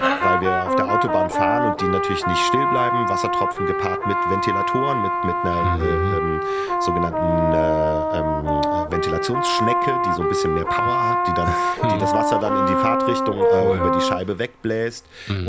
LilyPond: \new Staff \with { instrumentName = "trombone" } { \time 4/4 \tempo 4 = 135 cis'8 f'8 fis'8 c'8 f'8 dis'8 d'4 | g'4 f'2. | g'4 f'2.~ | f'4 g'2 f'4 |
dis'2. d'4 | g'4 f'2 g'4 | f'2~ f'8 dis'8 d'4 | c'2 ais4 c'4 | }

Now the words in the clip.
weil wir auf der Autobahn fahren und die natürlich nicht still bleiben, Wassertropfen gepaart mit Ventilatoren, mit, mit einer mhm. äh, ähm, sogenannten äh, ähm, Ventilationsschnecke, die so ein bisschen mehr Power hat, die dann, die das Wasser dann in die Fahrtrichtung äh, cool. über die Scheibe wegbläst. Mhm.